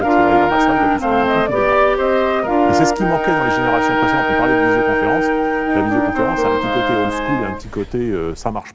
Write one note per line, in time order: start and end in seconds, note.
0.00 0.49 D4
0.00 0.53 F4
0.00 1.00 A#4
0.00 0.49 F5
0.49 0.98 D#4
0.49 0.76 D#4
0.49 0.98 G5
0.76 0.97 D4
0.97 1.50 A3
0.97 1.46 C4
0.97 1.49 C5
0.97 1.25 F5
1.26 1.47 D#5
1.47 1.97 B3
1.47 2.46 G4
1.47 1.95 D5
1.47 1.97 D5
1.97 2.46 C4
1.97 2.42 C5
1.97 2.46 D#5
2.42 2.94 F4
2.42 6.08 A#4
2.42 2.95 F5
2.48 2.97 D4
2.95 7.58 D#4
2.95 3.94 D#4
2.95 6.62 G5
3.94 5.65 D#3
5.66 5.88 D#4
5.88 6.13 D4
6.14 6.35 C4
6.14 7.61 C5
6.35 6.60 A#3
6.62 7.59 G#3
6.62 7.10 F5
7.10 7.59 G#5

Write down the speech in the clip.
et j'arrive dans ma salle, j'appuie sur un bouton, tout démarre. Et c'est ce qui manquait dans les générations précédentes. On parlait de visioconférence. La visioconférence a un petit côté old school et un petit côté euh, ça marche